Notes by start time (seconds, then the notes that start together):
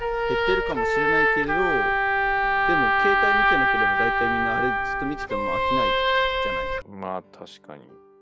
0.00 A#4
0.75 A4
1.47 G4
5.29 C5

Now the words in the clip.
減ってるかもしれないけれど、でも携帯見てなければ大体みんなあれずっと見てても飽きないじゃない？まあ確かに。